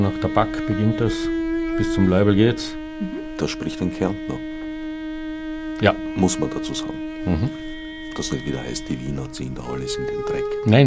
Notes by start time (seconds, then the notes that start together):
0.00 D#4
1.06 E4
2.13 D#4
9.64 G#4